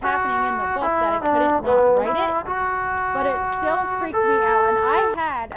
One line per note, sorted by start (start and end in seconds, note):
0.02 0.82 F#4
0.82 1.21 E4
1.21 1.63 D4
1.65 2.04 B3
2.04 2.45 E4
2.46 4.10 F#4
4.13 5.14 A4